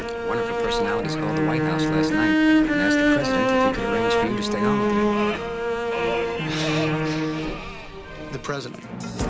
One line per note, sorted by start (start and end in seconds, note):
0.00 1.03 A#3
1.03 2.10 D#3
2.10 2.63 D#4
2.67 3.20 D4
3.20 3.74 C4
3.74 4.27 A#3
4.27 5.34 G#3
5.35 6.38 A#3
6.38 7.46 D#3